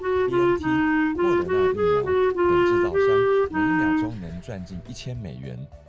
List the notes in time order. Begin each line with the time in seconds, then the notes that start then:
0.00 F#4
0.29 F4
0.59 D#4
1.15 F4
1.45 F#4
1.74 G#4
2.03 F#4
2.34 F4
2.90 G4
3.50 D#4